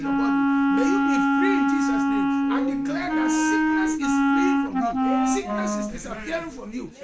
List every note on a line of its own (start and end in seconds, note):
0.00 3.05 C#4
3.06 3.98 D#4
3.98 4.68 C#4
4.72 4.80 C4
4.80 4.92 A#3
4.92 5.39 C4
5.44 5.91 G#3